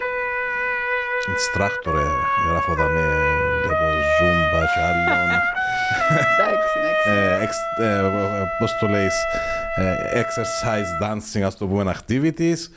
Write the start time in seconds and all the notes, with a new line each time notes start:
0.00 B4
1.85 C#5
2.77 B4
3.69 D#5
4.61 F5
5.54 F#5
6.00 E5
6.46 D#5
7.38 E5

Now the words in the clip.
instructor, γράφω εδώ με, βλέπω Zumba και άλλων. Εντάξει, εντάξει. Πώς το λέει, exercise dancing, ας το πούμε, activities.